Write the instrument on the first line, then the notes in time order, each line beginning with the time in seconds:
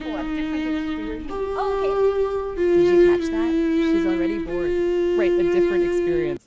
viola
0.00 D#4
1.29 G4
2.56 F4
3.19 E4
4.48 F4